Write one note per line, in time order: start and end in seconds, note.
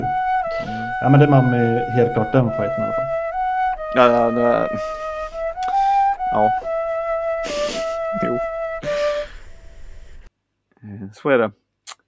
0.00 0.42 F#5
0.42 0.64 E5
0.65 2.42 F#5
2.45 3.31 E5
3.31 3.75 F#5
3.76 5.30 D#5
5.31 5.53 E5
5.54 5.71 F#5
5.71 6.15 G5
6.17 6.61 F#5
6.62 7.48 E5
7.48 7.70 D5
7.72 8.82 E5
8.83 9.27 D5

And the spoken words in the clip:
Mm. Ja, men är Mummy helt klart den fighten i alla fall. Ja, ja. Ja. Jo. Eh, Så är det.